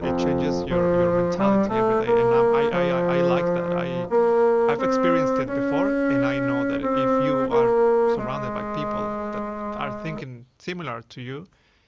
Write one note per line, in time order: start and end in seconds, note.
0.00 0.67 F2
0.69 1.37 F3
1.37 1.68 G3
1.68 2.02 A3
2.05 2.71 A#3
2.71 4.08 F3
4.09 4.77 A#3
4.77 5.45 C4
5.46 6.81 C#4
6.81 7.49 C4
7.50 8.17 A#3
8.17 10.21 G#3